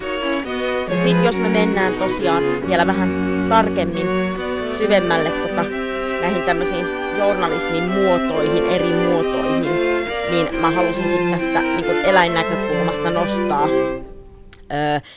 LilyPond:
<<
  \new Staff \with { instrumentName = "violin" } { \time 4/4 \tempo 4 = 137 cis''4 dis''4 cis''8 b'8 ais'4 | gis'8 ais'16 b'16 gis'4 fis'2~ | fis'4 cis''4 d''2~ | d''4 e''2 g''4~ |
g''4 f''4 e''4 d''4~ | d''4 dis''4 f''2 | g''4 a''4 g''4 f''4 | e''4 d''2 c''4 | }
  \new Staff \with { instrumentName = "violin" } { \time 4/4 fis'8 e'8 fis'4 gis'4 fis'4~ | fis'4 f'4 cis'2~ | cis'4 fis'2 g'4~ | g'1~ |
g'2. f'4 | g'2 c''4 d''4 | c''2~ c''8 ais'8 a'8 b'8 | c''2 b'4 g'4 | }
  \new Staff \with { instrumentName = "viola" } { \time 4/4 dis'8 cis'8 b4 gis4 cis'4 | dis'4 cis'8 b8 ais2~ | ais2 b4. c'8 | d'8 b8 c'2 d'4~ |
d'2 c'4 a4 | d'4 c'4 f'4 ais'4 | e'4 f'4 e'4 f'8 g'8 | a'2 g'8 f'8 e'4 | }
  \new Staff \with { instrumentName = "cello" } { \time 4/4 ais4 b4 f4 fis4 | b,4 cis4 fis,2~ | fis,4 fis4 b8 a8 g8 a8 | b8 g8 c'2 b4~ |
b2 c'2 | b4 c'4 a4 ais8 c'8 | ais8 a8 g8 f8 c'4 d'4 | a8 g8 f8 d8 g4 c4 | }
>>